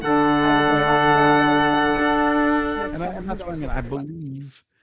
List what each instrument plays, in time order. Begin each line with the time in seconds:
0.00 cello D3, saxophone D4, trumpet A4, violin F#5
1.99 cello D4